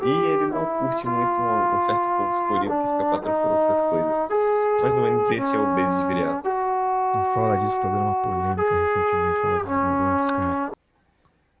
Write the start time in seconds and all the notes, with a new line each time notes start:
0.00 G4
0.52 E4
1.05 F4
2.68 D4
3.22 D#4
4.29 G#4
5.37 C#4
6.43 F#4
8.57 G#4
9.65 C#4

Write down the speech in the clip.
E ele não curte muito um, um certo povo escolhido que fica patrocinando essas coisas. Mais ou menos esse é o Base de Viriato. Não fala disso, tá dando uma polêmica recentemente, fala desses negócios, cara.